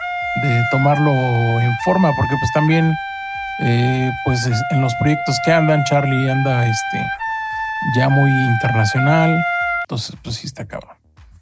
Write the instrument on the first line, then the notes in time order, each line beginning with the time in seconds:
trumpet
0.00 F5
0.91 G5
1.79 A5
2.69 G5
4.49 F5
6.27 G5
7.18 A5
8.08 G5
8.96 F5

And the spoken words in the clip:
de tomarlo en forma, porque pues también, eh, pues es- en los proyectos que andan, Charlie anda este ya muy internacional, entonces pues sí está cabrón.